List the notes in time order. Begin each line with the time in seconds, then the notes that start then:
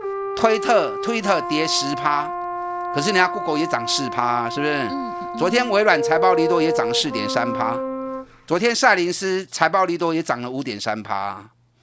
0.00 G4
1.19 F4
5.86 A#3
7.09 C4